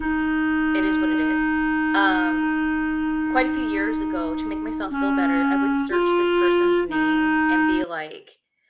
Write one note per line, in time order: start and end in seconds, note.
0.00 4.90 D#4
4.90 5.89 C#4
5.89 6.88 F4
6.88 7.84 D#4